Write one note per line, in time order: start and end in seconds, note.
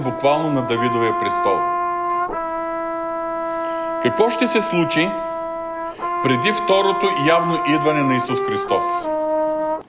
0.00 0.75 E4
0.75 2.29 F4
2.31 5.96 E4
6.01 8.28 F4
8.28 8.66 G4
8.67 9.02 F4
9.02 9.79 D#4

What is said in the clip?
буквално на Давидовия престол. Какво ще се случи преди второто явно идване на Исус Христос?